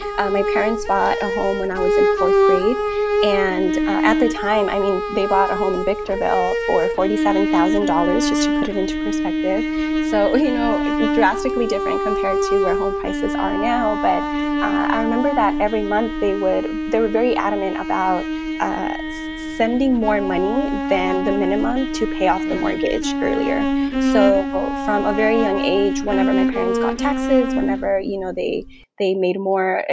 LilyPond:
\new Staff \with { instrumentName = "viola" } { \time 4/4 \tempo 4 = 69 gis'4 ais'4 gis'8 g'8 gis'4 | dis'4 gis'2 ais'4 | dis'4 d'4 dis'2 | d'4 g'2 d'4~ |
d'2 dis'2~ | dis'2. cis'4~ | cis'4 dis'4. cis'4 c'8 | cis'2 c'8 ais8 c'4 | }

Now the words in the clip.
uh, my parents bought a home when I was in fourth grade, and uh, at the time, I mean, they bought a home in Victorville for $47,000, just to put it into perspective. So, you know, drastically different compared to where home prices are now. But uh, I remember that every month they would, they were very adamant about uh, sending more money than the minimum to pay off the mm. mortgage earlier. So from a very young age, whenever my parents got taxes, whenever, you know, they, they made more.